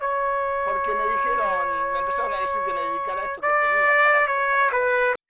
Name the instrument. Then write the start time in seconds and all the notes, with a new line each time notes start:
trumpet
0.00 C#5
3.42 D5
4.27 C#5
4.71 B4